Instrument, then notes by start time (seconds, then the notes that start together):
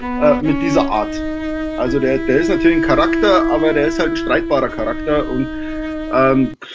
viola
0.00 B3
0.43 C#4
0.92 D#4
1.84 E4
4.67 D#4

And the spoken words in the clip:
äh, mit dieser Art. Also der, der ist natürlich ein Charakter, aber der ist halt ein streitbarer Charakter und ähm,